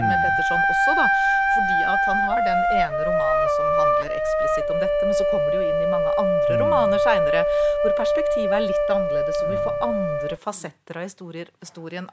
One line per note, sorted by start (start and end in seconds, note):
0.00 2.29 G5
2.29 2.87 F5
2.88 3.45 D#5
3.45 4.03 D5
4.05 4.59 D#5
4.59 10.36 D5